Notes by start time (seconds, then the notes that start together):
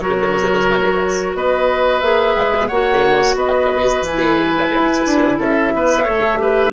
0.00 F#3 F#4 A#4 C#5
1.34 B3 B4 D#5
2.00 A#3 G#4 E5
2.36 G#3
2.67 A#3 F#4 C#5 F#5
3.35 B3 B4 D#5
4.01 E3 G#5
4.08 E4
4.74 E4
5.06 D4
5.38 C#4 A4 E5
5.73 B3 B4
6.04 A3 A4 C#5
6.38 G4 B4